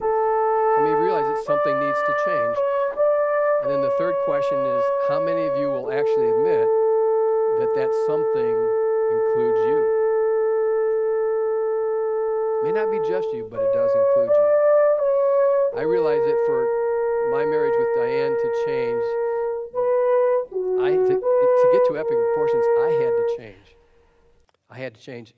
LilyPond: \new Staff \with { instrumentName = "horn" } { \time 4/4 \tempo 4 = 82 a'2 d''4. cis''8 | d''4 cis''2. | a'1~ | a'1~ |
a'2~ a'8 cis''4 d''8~ | d''8 cis''4 ais'2~ ais'8~ | ais'2. b'4 | fis'4 b'4 ais'2 | }